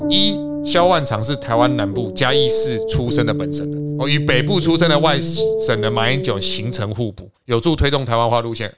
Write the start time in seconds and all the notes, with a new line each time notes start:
0.00 D4
0.78 C#4
1.53 D4
1.92 F#3
2.28 A3
3.07 D3
4.61 E3
5.35 A3
5.72 G#3
6.08 F#3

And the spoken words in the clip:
一，萧万长是台湾南部嘉义市出生的本省人，哦，与北部出生的外省人马英九形成互补，有助推动台湾化路线。